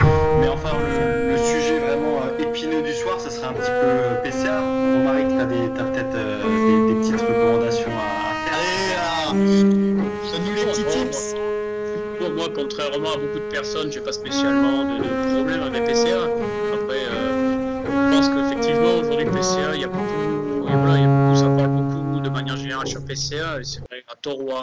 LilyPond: \new Staff \with { instrumentName = "double bass" } { \time 4/4 \tempo 4 = 84 dis4 ais2.~ | ais4 b4 c'2~ | c'4 a4 ais4 dis'4~ | dis'4 g4 gis2~ |
gis1 | cis'4 c'4 ais4 gis4 | c'4 cis'4 ais4 fis4 | gis4 cis2. | }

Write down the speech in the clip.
Mais enfin, le, le, sujet vraiment euh, épineux du soir, ce serait un petit peu euh, PCA. Romaric, tu as, as peut-être euh, des, des, petites recommandations à, à faire. Allez, là Donne-nous les petits tips moi, contrairement à beaucoup de personnes, j'ai pas spécialement de, de problème avec PCA. Après, euh, je pense qu'effectivement aujourd'hui PCA, il y a beaucoup, et voilà, il y a beaucoup, ça parle beaucoup de manière générale sur PCA, et c'est vrai à tort ou à